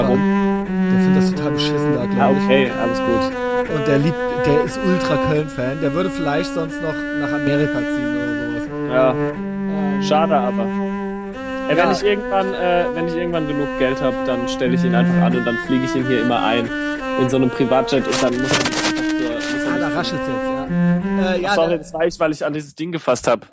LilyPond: \new Staff \with { instrumentName = "cello" } { \time 4/4 \tempo 4 = 90 g4 fis4 d4 g4 | c'4 b8 a8 b4 c'4 | cis'2 d'2~ | d'4 d4 g2~ |
g4 c'4 b2 | c'2 f4 f'8 e'8 | d'8 cis'8 d'8 c'8 ais4 c'8 d'8 | dis'4 d'4 c'4 f8 g8 | }